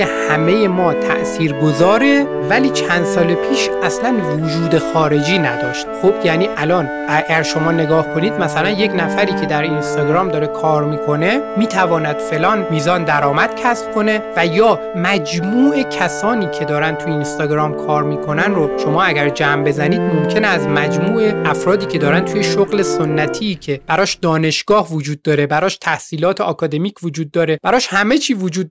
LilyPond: <<
  \new Staff \with { instrumentName = "clarinet" } { \time 4/4 \tempo 4 = 82 a'4 b'4 cis''4 d''4~ | d''2 e''4 fis''4 | e''4 fis''2. | g''4 f''4 e''2~ |
e''1~ | e''4 fis''2. | d''2. c''4 | ais'2 a'8 g'8 a'8 ais'8 | }
  \new Staff \with { instrumentName = "horn" } { \time 4/4 e'2 a'2 | b'2 a'2~ | a'1 | ais'4 a'2.~ |
a'1~ | a'1 | fis'4 g'4 f'8 g'8 a'4 | g'2. f'4 | }
  \new Staff \with { instrumentName = "horn" } { \time 4/4 cis'4 b4 e'4 fis'4 | g'4. fis'8 e'4 d'4 | cis'4 d'2.~ | d'2 cis'2~ |
cis'1~ | cis'4 d'2. | a4 ais8 c'8 d'8 e'8 f'8 dis'8 | d'4 c'2 f'8 e'8 | }
  \new Staff \with { instrumentName = "cello" } { \time 4/4 a4 gis4 a4 d4 | g8 a8 b4 cis'4 d'4 | a4 d'2 d4 | g4 d4 a2~ |
a1~ | a4 d2.~ | d4 g8 a8 ais4 f4 | g8 f8 e8 c8 f8 e8 d8 c8 | }
>>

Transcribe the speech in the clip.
همه ما تاثیرگذار ولی چند سال پیش اصلا وجود خارجی نداشت. خب یعنی الان اگر شما نگاه کنید مثلا یک نفری که در اینستاگرام داره کار می‌کنه می‌تواند فلان میزان درآمد کسب کنه و یا مجموع کسانی که دارن تو اینستاگرام کار می‌کنن رو شما اگر جمع بزنید ممکنه از مجموع افرادی که دارن توی شغل سنتی که براش دانشگاه وجود داره براش تحصیلات آکادمیک وجود داره براش همه چی وجود